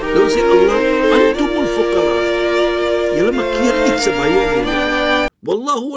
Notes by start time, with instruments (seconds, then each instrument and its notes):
0.00 cello D#4, viola G4, violin A#4
0.07 violin A#4
0.36 cello C#4, viola F4
0.68 cello C4, viola D#4, violin C5
1.01 violin A4
1.33 cello A#3, viola F4, violin A#4 D5
3.32 cello A3, violin C5 F5
3.67 viola D#4
3.98 cello A#3, viola D4, violin A#4
4.63 cello B3, violin D5 G5